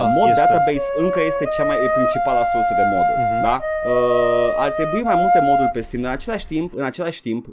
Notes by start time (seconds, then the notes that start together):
0.00 F5
0.73 C#5
1.44 D#5
2.13 F5
3.58 D#5
5.03 F5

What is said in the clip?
Da, Mod este. database încă este cea mai e principala sursă de moduri, Mhm. da? Uh, ar trebui mai multe moduri pe Steam, dar în același timp, în același timp,